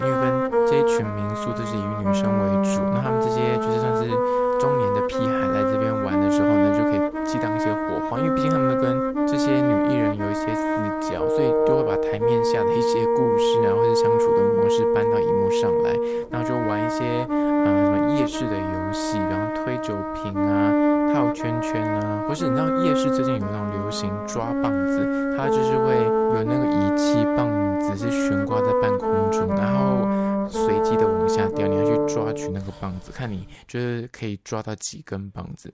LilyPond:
\new Staff \with { instrumentName = "bassoon" } { \time 4/4 \tempo 4 = 59 c'8 ais8 gis4 g4 a4 | b4 c'4 d'4 dis'4 | c'4 d'4 dis'4 dis4 | ais1 |
dis'4 d'4 dis'2 | d'4 dis'4 c'4 gis4 | cis'4 a4 d'4. cis'8 | b8 a8 g4 a4 d4 | }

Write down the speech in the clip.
因为跟这一群民宿都是以女生为主，那他们这些就是算是中年的屁孩来这边玩的时候呢，就可以激荡一些火花。因为毕竟他们都跟这些女艺人有一些私交，所以就会把台面下的一些故事啊，或是相处的模式搬到荧幕上来，然后就玩一些、呃、什么夜市的游戏，比方推酒瓶啊。套圈圈呢，或是你知道夜市最近有那种流行抓棒子，它就是会有那个仪器，棒子是悬挂在半空中，然后随机的往下掉，你要去抓取那个棒子，看你就是可以抓到几根棒子。